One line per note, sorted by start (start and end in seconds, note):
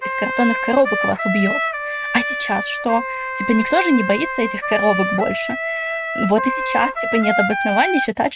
0.01 0.84 C5
0.84 1.13 D5
1.17 1.72 E5
1.72 2.88 D5
2.88 4.61 C5
4.61 5.19 D5
5.19 6.35 E5
6.36 6.94 C5
6.95 7.22 E5
7.22 7.50 F5
7.50 8.08 G5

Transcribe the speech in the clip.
из картонных коробок вас убьет. А сейчас что? Типа никто же не боится этих коробок больше. Вот и сейчас, типа, нет обоснований считать,